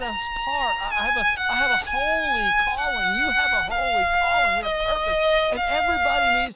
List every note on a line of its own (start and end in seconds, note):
0.00 0.91 A#5
0.91 1.36 G#5
1.36 1.83 F#5
1.85 2.77 G#5
2.77 3.69 F#5
3.70 4.62 F5
4.62 5.54 D#5
5.56 6.48 F5